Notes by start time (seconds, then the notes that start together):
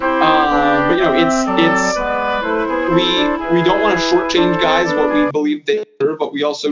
0.00 C4 E4 G4 C5
0.48 B3 D4 D5
0.98 C4 E5
1.45 F#3 A4 D5
1.95 G#3 B3 B4
2.41 A3 E4 C5
2.67 B3 G#4
2.89 C4 A4
3.15 D4
3.38 E4 G#4 B4
4.34 D4 A4 C5
4.60 C4
4.84 B3 D4 D5
5.09 G#4